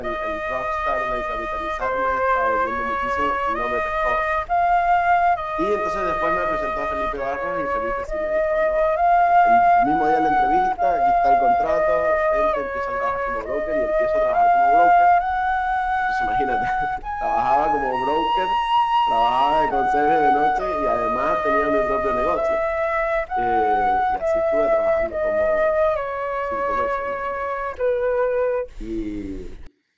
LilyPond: \new Staff \with { instrumentName = "flute" } { \time 4/4 \tempo 4 = 67 dis''2 c''4 cis''4 | dis''4 f''4 dis''2 | cis''4 dis''4 f''4 fis''4 | f''4 dis''4 cis''4 dis''4 |
f''4 fis''2 gis''4 | ais''2 fis''4 dis''4~ | dis''4 e''4 fis''4 e''4 | dis''4 cis''2 b'4 | }